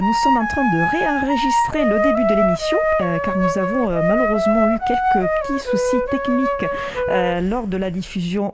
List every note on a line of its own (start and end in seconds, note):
0.00 0.39 A#5
0.39 1.26 G#5
1.27 1.71 A#5
1.71 2.14 D#5
2.14 2.58 E5
2.58 3.01 D#5
3.01 3.88 C#5
3.92 4.34 D#5
4.34 4.77 E5
4.78 5.20 F#5
5.20 5.41 D#5
5.41 5.63 C#5
5.65 6.06 B4
6.06 6.93 C#5
6.93 7.37 B4